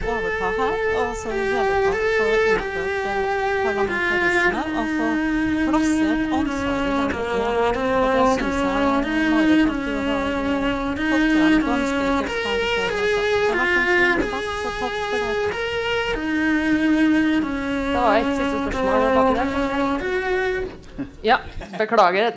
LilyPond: \new Staff \with { instrumentName = "cello" } { \time 4/4 \tempo 4 = 93 a'2 g'4 a'4 | g'2 f'4 dis'4~ | dis'2 cis'4 ais4 | c'4 cis'4 dis'4 cis'4~ |
cis'4 dis'4 cis'4 ais'4 | gis'4 f'4 gis'2 | ais'4 dis'2 cis'4~ | cis'4 c'4 cis'4 fis'4 | }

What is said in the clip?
overta her, og så i hele tatt få innført eh, parlamentarisme og få plassert ansvaret der det er. Og det syns jeg, Marek, at du har eh, fått frem ganske godt her i kveld. Altså. Det har vært en fin debatt, så takk for det. Det var et siste spørsmål baki der. tenker jeg. Ja, Beklager.